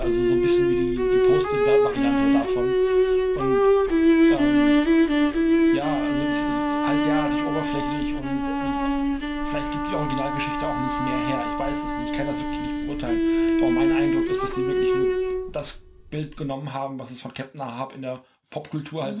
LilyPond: \new Staff \with { instrumentName = "viola" } { \time 4/4 \tempo 4 = 124 f'2 fis'4 gis'4 | cis'4 fis'2 g'4 | e'4 d'4 e'8 d'8 e'4 | d'1~ |
d'4 cis'2 d'4~ | d'1~ | d'2. e'4~ | e'4. fis'16 g'16 fis'2 | }